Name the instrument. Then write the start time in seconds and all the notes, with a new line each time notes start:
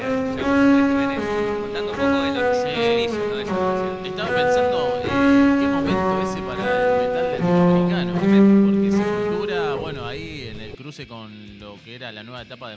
double bass
0.00 C4
0.40 C#4
1.17 G#3
1.96 C#4
2.34 B3
2.73 A#3
3.12 G#3
3.48 F#3
4.27 B3
5.08 C#4
5.87 F#3
6.61 B3
7.40 F3
8.19 G3
8.97 G#3